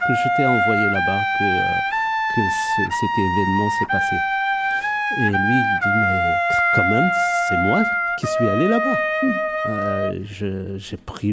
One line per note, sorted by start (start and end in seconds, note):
0.00 0.95 F5
0.95 1.91 G5
1.91 2.88 A5
2.90 3.87 A#5
3.88 4.81 G5
4.81 5.30 G#5
5.32 5.80 G5
5.80 8.22 F5
8.22 10.16 D#5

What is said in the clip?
que je t'ai envoyé là-bas que, euh, que cet événement s'est passé. Et lui, il dit, mais quand même, c'est moi qui suis allé là-bas. Mm. Euh, j'ai pris